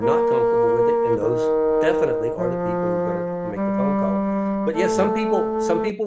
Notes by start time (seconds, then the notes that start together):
0.00 A#3
1.19 D#3
2.36 F3
3.54 G3
4.72 A3